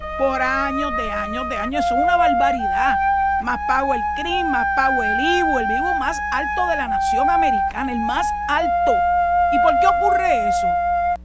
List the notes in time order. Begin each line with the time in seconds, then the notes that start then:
0.00 D#5
1.71 F5
2.57 G5
3.44 G#5
4.29 G5
5.99 G#5
6.85 G5
7.73 G#5
8.58 F5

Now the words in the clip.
por años, de años, de años. Es una barbaridad más pago el CRIM, más pago el IVU, el vivo más alto de la nación americana, el más alto. ¿Y por qué ocurre eso?